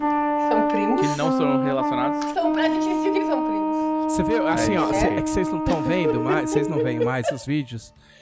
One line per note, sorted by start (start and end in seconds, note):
0.00 1.17 D4
1.18 1.76 C4
1.76 2.35 D4
2.36 7.05 D#4